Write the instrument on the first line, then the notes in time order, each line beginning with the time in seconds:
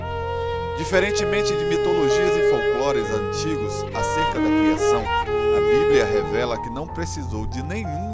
violin
0.00 A#4
0.90 G#4
3.92 A#4
4.35 D#4
4.78 G#4
5.05 A#4
5.25 G#4